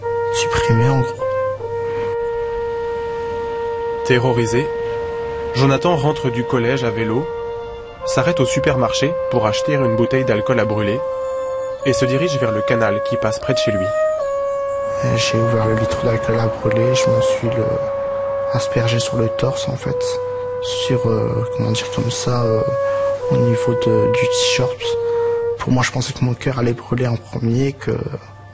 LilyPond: \new Staff \with { instrumentName = "horn" } { \time 4/4 \tempo 4 = 75 ais'4. c''8 ais'2~ | ais'1~ | ais'2 c''2~ | c''2~ c''8. cis''4~ cis''16~ |
cis''8. dis''4 cis''2~ cis''16~ | cis''8. c''4 cis''2~ cis''16~ | cis''8. b'2.~ b'16 | cis''4 b'2 ais'4 | }